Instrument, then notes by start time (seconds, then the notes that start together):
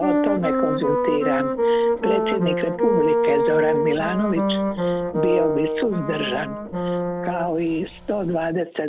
bassoon
0.00 D4
0.42 C4
0.80 B3
1.19 C4
1.56 A#3
2.00 A3
2.38 F3
2.77 A#3
3.98 G#3
4.34 G3
4.76 F3
5.12 D#3
5.89 G#3
6.71 F3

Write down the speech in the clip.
o tome konzultiran predsjednik Republike Zoran Milanović bio bi suzdržan kao i 120